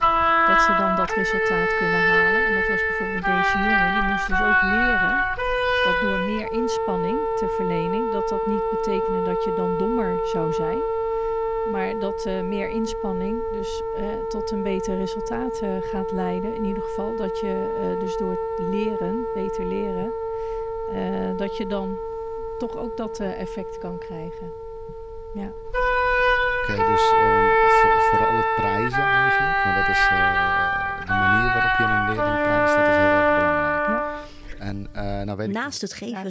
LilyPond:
\new Staff \with { instrumentName = "oboe" } { \time 4/4 \tempo 4 = 56 e'4 a'2 g'4 | fis'4 b'4 a'2~ | a'1~ | a'1~ |
a'1~ | a'1 | b'4 a'2 g'4~ | g'4 fis'4 d'2 | }